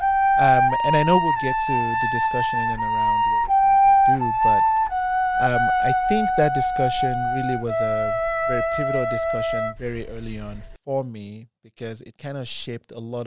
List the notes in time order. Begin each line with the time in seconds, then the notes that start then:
0.00 G5
0.69 A#5
1.36 A5
2.77 A#5
3.47 G5
4.19 A5
4.88 F#5
7.66 E5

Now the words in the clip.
Um, and I know we'll get to the discussion in and around what we currently do, but um, I think that discussion really was a very pivotal discussion very early on for me because it kind of shaped a lot